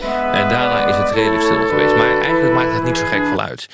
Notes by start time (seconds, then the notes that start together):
0.00 G#3 B3 B4 E5
0.60 D5
1.12 A3 E4 A4 C#5
1.68 D3 F#4 B4
2.25 E3 E4
2.82 G#4
3.10 D4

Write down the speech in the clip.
En daarna is het redelijk stil geweest. Maar eigenlijk maakt dat niet zo gek veel uit.